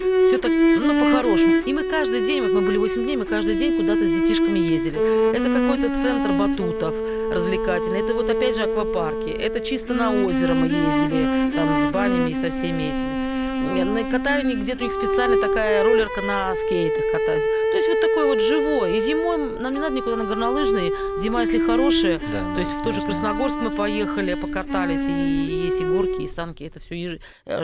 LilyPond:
\new Staff \with { instrumentName = "viola" } { \time 4/4 \tempo 4 = 73 fis'8 e'8 d'8 e'8 fis'2 | e'2 a8 b8 cis'4 | a1 | b8 c'8 d'8 c'8 d'8 b8 c'4~ |
c'2 g'4 a'8 b'8 | a'1 | g'2 e'4 d'4~ | d'2 cis'4 fis'4 | }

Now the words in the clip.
все так ну, по-хорошему. И мы каждый день, вот мы были 8 дней, мы каждый день куда-то с детишками ездили. Это какой-то центр батутов развлекательный. Это вот опять же аквапарки. Это чисто на озеро мы ездили, там с банями и со всеми этими. На катании где-то у них специально такая роллерка на скейтах катается. То есть вот такой вот живой. И зимой нам не надо никуда на горнолыжные. Зима, если хорошая, да, то да, есть в тот же Красногорск мы поехали, покатались, и есть и горки, и санки. Это все э,